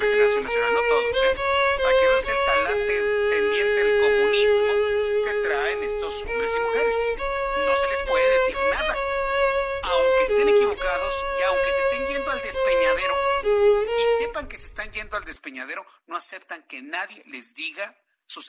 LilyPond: \new Staff \with { instrumentName = "violin" } { \time 4/4 \tempo 4 = 134 gis'4 ais'4. c''8 cis''4 | c''4 cis''4 gis'2~ | gis'1~ | gis'2 ais'2 |
cis''2 c''4 cis''8 dis''8 | cis''2 c''4 gis'4 | cis''1 | c''4 cis''4 gis'4 ais'4 | }